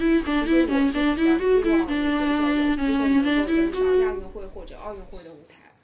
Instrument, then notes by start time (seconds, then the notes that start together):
viola
0.00 E4
0.26 D4
0.46 E4
0.68 C#4
0.94 D4
1.17 E4
1.39 F#4
1.64 E4
1.87 D4
2.78 C#4
3.23 D4
3.47 E4
3.73 F#4